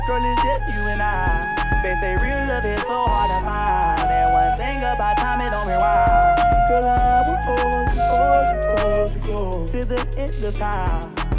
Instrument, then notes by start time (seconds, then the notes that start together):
flute
0.00 A#5
0.59 G#5
2.84 A#5
3.43 G#5
3.98 F#5
4.58 G#5
5.66 F5
6.79 F#5
7.36 G#5
7.96 F5
8.53 D#5